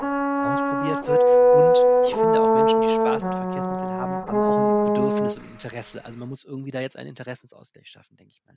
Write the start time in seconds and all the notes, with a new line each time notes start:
0.00 C#4
1.05 B3
2.14 A3
3.19 F#3
4.29 G#3